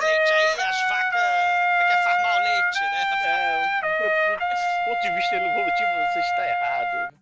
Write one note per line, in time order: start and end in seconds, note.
0.00 0.55 D#5
0.57 1.11 F#5
1.11 2.74 F5
2.74 3.82 G5
3.82 4.36 D#5
4.39 7.10 F5